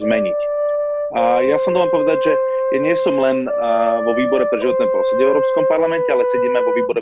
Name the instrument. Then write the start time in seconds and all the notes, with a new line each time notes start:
horn
0.00 D5
1.16 C5
3.46 D5
4.60 C5
5.74 B4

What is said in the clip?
zmeniť. A ja som to vám povedať, že ja nie som len vo výbore pre životné prostredie v Európskom parlamente, ale sedím aj vo výbore